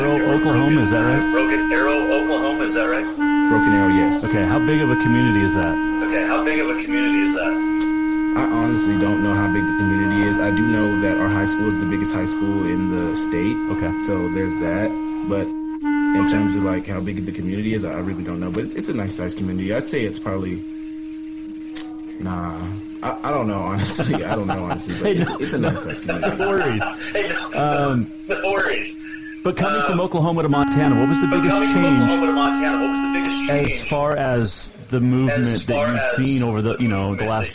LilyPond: \new Staff \with { instrumentName = "clarinet" } { \time 4/4 \tempo 4 = 57 dis'2. d'4 | dis'2~ dis'8 d'8 dis'4~ | dis'1~ | dis'2. d'4 |
dis'1~ | dis'1~ | dis'1~ | dis'4 cis'2. | }